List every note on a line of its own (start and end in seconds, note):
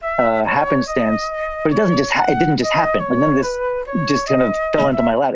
0.01 0.44 E5
0.45 0.86 C#5
0.86 1.70 D#5
1.70 2.13 C#5
2.14 2.57 F#5
2.61 2.99 D#5
2.99 3.42 C#5
3.42 3.85 B4
3.86 4.26 C#5
4.26 4.91 D#5
4.91 5.13 E5